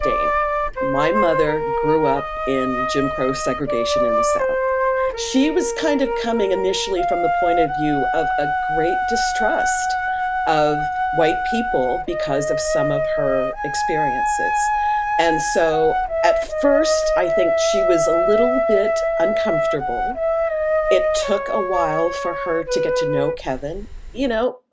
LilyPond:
\new Staff \with { instrumentName = "flute" } { \time 4/4 \tempo 4 = 82 d''4 c''4 ais'4 dis''4~ | dis''4 d''4 c''4 ais'4~ | ais'4. f''4 fis''4.~ | fis''1~ |
fis''8 dis''2 gis''4.~ | gis''4. fis''8 e''8 dis''4 e''8~ | e''2. fis''8 e''8 | dis''4 cis''2 b'4 | }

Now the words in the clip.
Dana. My mother grew up in Jim Crow segregation in the South. She was kind of coming initially from the point of view of a great distrust of white people because of some of her experiences. And so at first, I think she was a little bit uncomfortable it took a while for her to get to know Kevin. You know,